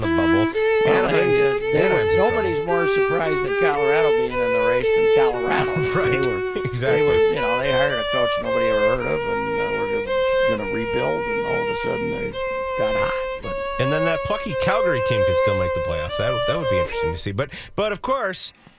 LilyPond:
\new Staff \with { instrumentName = "violin" } { \time 4/4 \tempo 4 = 112 e'4 a'4 gis'4 a'4~ | a'4 g'4 fis'8 g'8 a'4 | b'4 a'4 fis'2~ | fis'8. a'4 b'8 c''8 d''4 c''16~ |
c''8. ais'2 c''4 ais'16~ | ais'2. c''4~ | c''4 cis''2 c''4~ | c''2 d''4 c''8 ais'8 | }